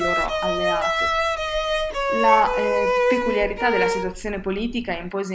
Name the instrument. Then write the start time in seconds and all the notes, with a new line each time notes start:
violin
0.00 E5
0.28 D#5
0.82 E5
1.36 D#5
1.93 C#5
2.44 B4
3.57 A#4